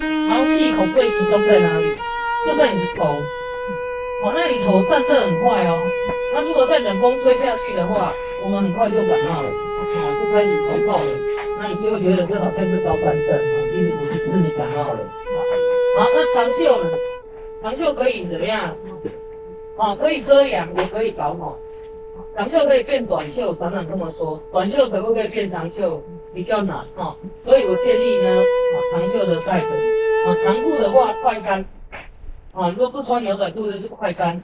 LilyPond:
\new Staff \with { instrumentName = "violin" } { \time 4/4 \tempo 4 = 61 dis'4 gis'4 ais'4 b'4~ | b'1~ | b'4 a'8 gis'2~ gis'8~ | gis'8 a'2. b'8~ |
b'4. a'2~ a'8~ | a'1~ | a'1 | b'2 a'2 | }